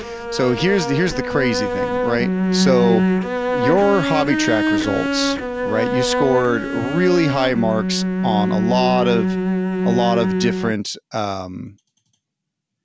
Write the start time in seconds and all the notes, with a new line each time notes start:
0.00 A#3
1.11 B3
2.18 F#3
3.22 B3
3.81 C#4
4.27 D#4
4.83 C#4
5.39 B3
6.45 C#4
7.53 F#3